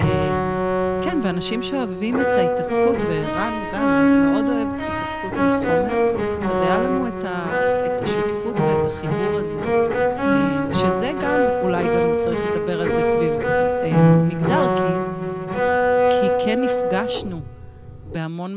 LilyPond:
\new Staff \with { instrumentName = "double bass" } { \time 4/4 \tempo 4 = 112 fis1 | b4 ais8 gis8 dis'4 cis'4~ | cis'4 dis'4 cis'8 b8 ais8 gis8 | fis2 b4 gis4 |
dis4 gis4 ais8 b8 cis'4 | fis4 b4 ais4 gis4 | ais4 b4 e4 fis4~ | fis4 b2. | }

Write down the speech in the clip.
כן, ואנשים שאוהבים את ההתעסקות, וערן הוא גם, הוא מאוד אוהב התעסקות עם חומר, אז היה לנו את, ה, את השותפות ואת החיבור הזה. Mm. אמ, שזה גם, אולי גם צריך לדבר על זה סביב אמ, מגדר, כי, כי כן נפגשנו בהמון